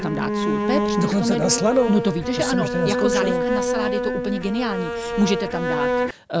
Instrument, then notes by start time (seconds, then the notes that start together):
cello
0.00 G#3
1.13 A#3
2.22 B3
4.41 A#3
5.51 B3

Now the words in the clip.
tam dát sůl, pepř, Dokonce medu. na slano? No to víte, to že ano, jako zálivka na salát je to úplně geniální. Můžete tam dát